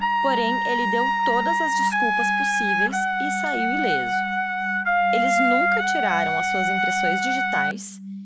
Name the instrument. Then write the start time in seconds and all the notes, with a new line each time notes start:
trumpet
0.00 A#5
1.91 G#5
2.92 F#5
4.85 F5
5.79 F#5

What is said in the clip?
porém ele deu todas as desculpas possíveis e saiu ileso. Eles nunca tiraram as suas impressões digitais